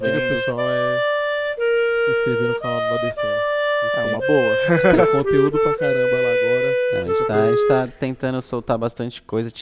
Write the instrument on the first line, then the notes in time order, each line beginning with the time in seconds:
clarinet
0.00 C5
0.56 D5
1.57 A#4
2.60 D#5
3.16 D5
4.19 C5
4.71 B4
4.95 A4
5.23 G4
5.51 A4
5.78 B4
7.06 A4
7.30 G#4